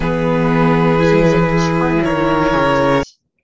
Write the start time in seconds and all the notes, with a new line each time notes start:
0.00 E3 B3 G#4 B4
0.98 E4
2.03 D#3 A#4 C#5
2.53 C#3